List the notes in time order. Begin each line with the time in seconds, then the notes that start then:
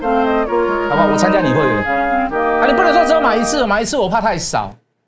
0.00 A3 C4 C5 F5
0.24 D#5
0.45 A#3 F4 A#4 C#5
0.67 G#3
0.91 G3 D#4 D#5
1.37 G#3 G#4 C5
1.84 C#3 C#4 F5
2.08 C4
2.29 D#3 A#3 G4 D#5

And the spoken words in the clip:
好不好？我参加你会员啊！你不能说只有买一次，买一次我怕太少，